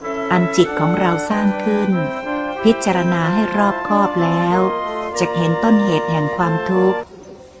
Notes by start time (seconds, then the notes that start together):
0.00 C#4 E4 A4 E5
0.64 D4 F#5
1.29 G3 B4 G5
1.89 C4 E4 C5
2.23 D4 F4
2.55 E4 G4
2.90 C4 E4
3.20 F4 A5
3.53 E4
3.85 D4 D5
4.16 C4
4.49 A#3 D#5 C6
4.83 A3
5.11 A#3 D5 A#5
6.39 A3 C5 A5
6.71 A#3 D5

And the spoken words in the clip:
อันจิตของเราสร้างขึ้นพิจารณาให้รอบคอบแล้วจะเห็นต้นเหตุแห่งความทุกข์